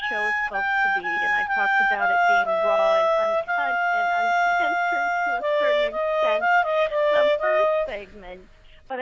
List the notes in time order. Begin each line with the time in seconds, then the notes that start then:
0.00 G#5
0.52 G5
1.01 G#5
1.47 G5
1.99 F5
2.45 E5
3.46 F5
5.40 D5
5.91 D#5
6.40 F5
6.63 D#5
6.89 D5
7.38 D#5